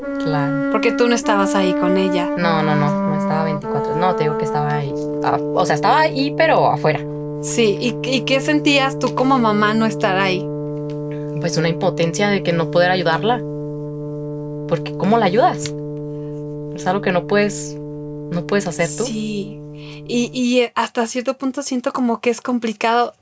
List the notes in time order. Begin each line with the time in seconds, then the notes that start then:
0.00 C#4
1.22 D4
2.39 G3
3.62 A3
4.83 D3